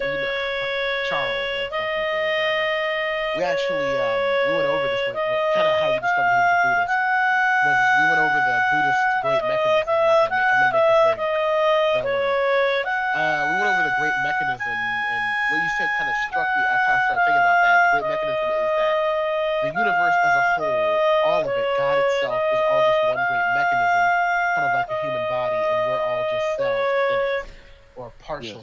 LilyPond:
\new Staff \with { instrumentName = "clarinet" } { \time 4/4 \tempo 4 = 70 cis''2 dis''2 | cis''2 dis''4 f''4 | fis''2~ fis''8. e''16 dis''8 e''8 | fis''8 e''8 dis''4 cis''4 fis''4~ |
fis''4 gis''2 fis''4 | f''4 dis''2 f''4 | dis''4 cis''4 dis''4 f''4~ | f''4 dis''2 cis''4 | }